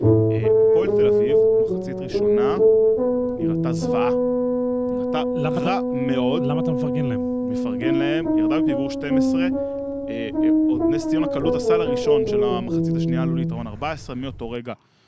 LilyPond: \new Staff \with { instrumentName = "tuba" } { \time 4/4 \tempo 4 = 142 a,4 a4 gis4 a4 | fis4 gis4 a4 b4 | e4 b2.~ | b1~ |
b2~ b8 e'4 dis'8~ | dis'8 cis'4 c'4 cis'4.~ | cis'8 dis'4 e'8 dis'8 cis'8 b8 a8 | b8 a8 gis8 fis8 e2 | }